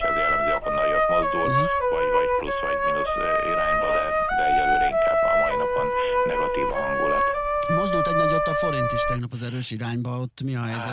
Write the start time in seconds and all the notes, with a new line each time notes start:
0.00 E5
0.61 D#5
1.22 C#5
1.80 B4
2.45 C#5
3.05 D#5
4.28 F#5
4.90 E5
5.49 B4
6.73 C#5
7.33 D5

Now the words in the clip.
ez jellemző, akkor nagyot mozdul, uh-huh. vagy, vagy plusz, vagy mínusz irányba, de, de egyelőre inkább a mai napon negatív a hangulat. Mozdult egy nagyot a forint is tegnap az erős irányba, ott mi a helyzet?